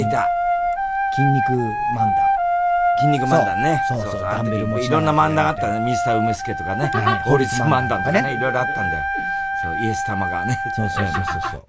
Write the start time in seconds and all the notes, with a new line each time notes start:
0.00 F5
0.75 G5
1.56 G#5
1.97 G5
2.37 F5
3.16 G5
3.96 D#5
5.56 F5
6.37 G5